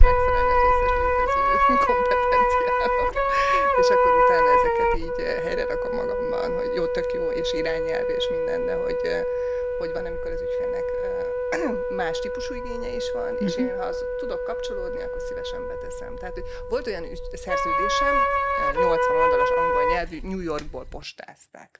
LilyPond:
\new Staff \with { instrumentName = "flute" } { \time 4/4 \tempo 4 = 96 b'2 cis''4 b'4~ | b'4 cis''4 b'4. ais'8 | b'1~ | b'1~ |
b'1~ | b'1~ | b'1 | cis''2 b'2 | }